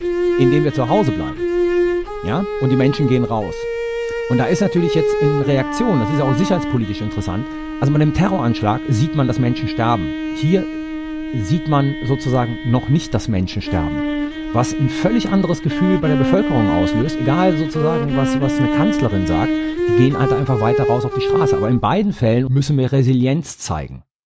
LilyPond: \new Staff \with { instrumentName = "viola" } { \time 4/4 \tempo 4 = 88 f'4 dis'4 f'4 gis'4~ | gis'4 ais'2 gis'4 | d'2 dis'2~ | dis'1~ |
dis'1 | d'4 dis'2 d'8 c'8 | d'4 dis'4 ais8 c'8 d'4 | dis'4 f'8 g'8 gis'4 g'4 | }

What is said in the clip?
indem wir zu Hause bleiben. Ja, und die Menschen gehen raus. Und da ist natürlich jetzt in Reaktion, das ist auch sicherheitspolitisch interessant, also bei dem Terroranschlag sieht man, dass Menschen sterben. Hier sieht man sozusagen noch nicht das Menschen sterben was ein völlig anderes Gefühl bei der Bevölkerung auslöst, egal sozusagen, was, was eine Kanzlerin sagt, die gehen halt einfach weiter raus auf die Straße. Aber in beiden Fällen müssen wir Resilienz zeigen